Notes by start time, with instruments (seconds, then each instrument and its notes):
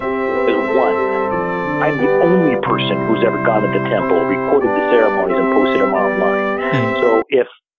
0.00 tuba C4, trombone C4, horn G4, trumpet E5
0.33 tuba B3
0.66 tuba A3, horn A4
0.96 tuba G3
1.30 tuba F3, trumpet D5
1.64 tuba D3
1.97 tuba G3, trombone B3, horn G4
2.30 horn F4
2.63 tuba C3, trombone G3, horn E4, trumpet C5
3.95 tuba C4, trombone E4, horn G4
4.59 tuba B3, trombone D4, trumpet D5
5.27 trombone C4, tuba C4, trumpet E5
5.93 trombone G3, tuba B3, trumpet D5
6.58 trombone C4, trumpet E5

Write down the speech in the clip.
There's one. I'm the only person who's ever gone to the temple, recorded the ceremonies, and posted them online. Hmm. So if